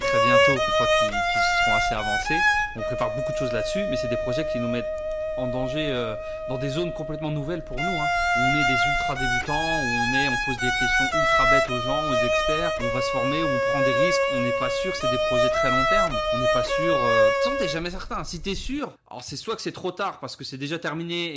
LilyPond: \new Staff \with { instrumentName = "violin" } { \time 4/4 \tempo 4 = 108 cis''4 dis''4 f''4. fis''8 | gis''4 dis''2.~ | dis''1~ | dis''2 f''2~ |
f''8 fis''8 gis''2 fis''4 | e''4 dis''2 cis''4~ | cis''2. dis''4 | e''4 dis''4 cis''2 | }